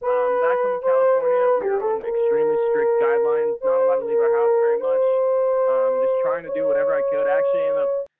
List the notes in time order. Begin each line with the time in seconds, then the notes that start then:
0.01 B4
0.82 C5
1.21 B4
1.61 G4
1.80 A4
2.03 A#4
3.61 C5
4.01 A#4
4.80 C5
6.45 C#5